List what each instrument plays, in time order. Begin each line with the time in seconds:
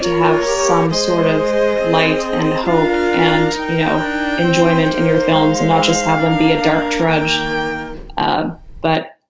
0.00 cello A#3, viola F4, violin A#4 C#5
0.45 viola G4
0.90 cello G#3, viola G#4, violin C5 D#5
1.79 cello C4
2.63 cello D4, viola F4, violin A#4 F5
3.54 viola D#4, cello D#4, violin G5
3.98 cello D4
4.42 cello C4, violin C5
4.86 cello A#3
5.32 cello G#3, violin F5
6.17 cello A#3, viola D4, violin A#4
7.06 cello D#3, viola A#3, violin G5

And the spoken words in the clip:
to have some sort of light and hope and you know enjoyment in your films and not just have them be a dark trudge uh, but